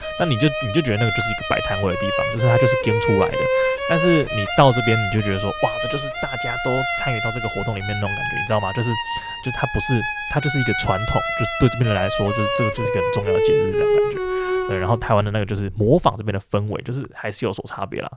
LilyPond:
\new Staff \with { instrumentName = "violin" } { \time 4/4 \tempo 4 = 127 dis''2 f''4 dis''4 | cis''4 c''4 ais'4 c''4 | cis''4 dis''8 f''16 fis''16 f''4 dis''4~ | dis''4 f''2.~ |
f''8 fis''8 gis''4 ais''2 | gis''2 fis''4 e''4~ | e''4 dis''4 cis''4 b'4 | a'4 gis'4 fis'2 | }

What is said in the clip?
但你就你就觉得那个就是一个摆摊位的地方，就是它就是跟出来的。但是你到这边，你就觉得说，哇，这就是大家都参与到这个活动里面那种感觉，你知道吗？就是，就它不是。它就是一个传统，就是对这边人来说，就是这个就是一个很重要的节日，这样感觉。对，然后台湾的那个就是模仿这边的氛围，就是还是有所差别啦。